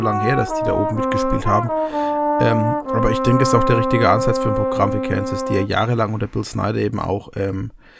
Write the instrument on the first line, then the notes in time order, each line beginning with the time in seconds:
trombone
0.00 F#4
0.48 D#4
0.94 C4
1.44 F4
1.67 D#4
1.90 D4
2.84 C4